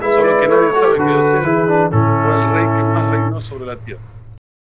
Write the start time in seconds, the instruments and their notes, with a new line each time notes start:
0.00 tuba G#3, trombone E4, horn B4, trumpet E5
0.22 trumpet D5
0.47 tuba A3, trumpet C#5
0.70 trombone F#4, horn A4
0.83 trombone G4
0.96 tuba D3, trombone F#4, trumpet B4
1.43 tuba E3, trombone E4, horn G#4
1.67 trombone D4
1.90 tuba A2, trombone C#4, horn E4, trumpet A4